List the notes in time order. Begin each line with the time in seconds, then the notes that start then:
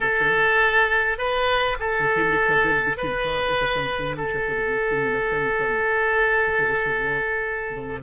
0.00 A4
1.17 B4
1.79 A4
2.97 B4
4.17 A4